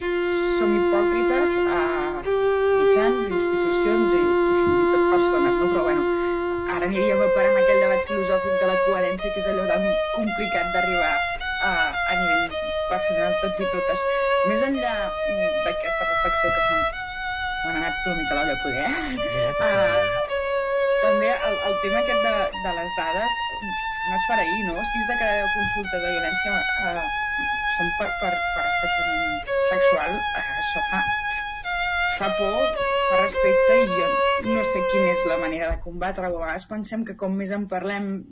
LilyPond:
\new Staff \with { instrumentName = "violin" } { \time 4/4 \tempo 4 = 54 f'2 g'4 f'4~ | f'2~ f'16 c''4 cis''8.~ | cis''16 dis''4 f''4 fis''8 f''8 dis''8.~ | dis''16 cis''4 dis''4 e''4 fis''8.~ |
fis''4~ fis''16 d''4 cis''4 d''8.~ | d''16 ais''4 a''4 gis''4 fis''8.~ | fis''16 gis''4 f''4~ f''16 cis''8 gis''4~ | gis''8 f''8 dis''8 cis''8 c''8 cis''8 c''4 | }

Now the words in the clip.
som hipòcrites a mitjans, institucions i, i fins i tot persones, no? però bueno ara aniríem a parar en aquell debat filosòfic de la coherència que és allò tan complicat d'arribar a, a nivell personal tots i totes més enllà mm, d'aquesta reflexió que s'han anat una mica l'olla a poder eh? no, no, uh, també el, el tema aquest de, de les dades fan esfereir, no? 6 de cada 10 consultes de violència uh, són per, per, per assetjament sexual uh, això fa fa por, fa respecte i jo no sé quina és la manera de combatre a vegades pensem que com més en parlem